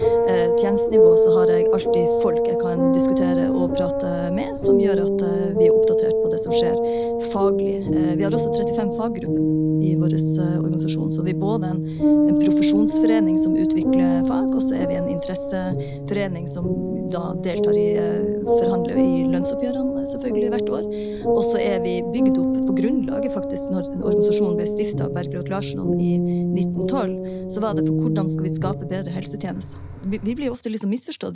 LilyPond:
\new Staff \with { instrumentName = "tuba" } { \time 4/4 \tempo 4 = 65 ais4 a4 ais4 c'4 | cis'4 g4 a4 ais4 | g8 dis8 ais4 dis2~ | dis4 d'4 dis'4 c'4 |
cis'4 cis4 fis4 gis4 | ais8 c'8 cis'4 gis4 ais4 | c'4 cis'4 gis4 cis4 | f4 fis4 dis4 cis4 | }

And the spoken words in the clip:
tjenestenivå, så har jeg alltid folk jeg kan diskutere og prate med, som gjør at vi er oppdatert på det som skjer faglig. Vi har også 35 faggrupper i vår eh, organisasjon. Så vi er både en, en profesjonsforening som utvikler fag, og så er vi en interesseforening som da deltar i eh, forhandler i lønnsoppgjørene selvfølgelig hvert år. Og så er vi bygd opp på grunnlaget, faktisk, når organisasjonen ble stifta av Bergljot Larsson i 1912, så var det for hvordan skal vi skape bedre helsetjenester. Vi blir ofte liksom misforstått.